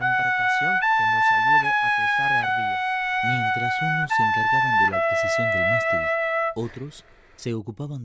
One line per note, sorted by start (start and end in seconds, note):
0.00 0.81 F#5
0.81 1.63 A5
1.63 2.42 G#5
2.42 4.06 F#5
4.09 4.91 A5
4.92 6.56 E5